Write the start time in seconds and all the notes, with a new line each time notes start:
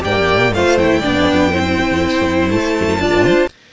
0.00 A#3 G4 D5 G5
0.51 A3 F4 C5 F5
0.77 E4 G5
0.99 D4 D5
1.06 B3
1.51 C4 E4 C5
2.49 A3 A5
2.99 D4 F4 D5
3.24 C5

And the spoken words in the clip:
honom. Han säger när det gäller det som ni skrev om.